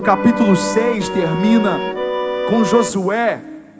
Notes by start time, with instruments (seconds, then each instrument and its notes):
0.00 bassoon G3, horn D4, saxophone B4, clarinet B4
0.97 bassoon F#3, horn F#4, saxophone A#4, clarinet C#5
1.93 bassoon B3, saxophone B4, clarinet D5